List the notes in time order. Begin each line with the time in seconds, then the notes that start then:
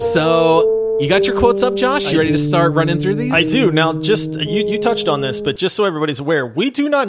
0.00 A#3
0.54 A3
1.11 G3
2.22 D3
3.33 D#3
4.43 G#3